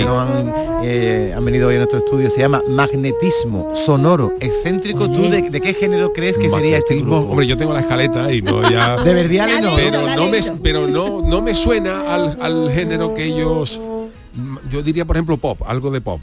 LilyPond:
\new Staff \with { instrumentName = "horn" } { \time 4/4 \tempo 4 = 136 b8 cis'8 dis'8 e'8 fis'4 gis'4~ | gis'2. ais'4 | dis'4 f'8 fis'8 gis'8 fis'8 f'4~ | f'8 fis'8 gis'4 ais'2 |
gis'8 fis'8 e'2 fis'4 | b4 e'2. | fis'4 e'2 d'4 | b4 a4 b4 a4 | }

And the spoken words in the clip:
que nos han, eh, han venido hoy a nuestro estudio, se llama Magnetismo Sonoro Excéntrico. ¿tú de, de qué género crees que sería este grupo? Hombre, yo tengo la escaleta y no ya. de Verdiale Ya no. pero no me, pero no, no me suena al, al género que ellos. Yo diría, por ejemplo, pop, algo de pop.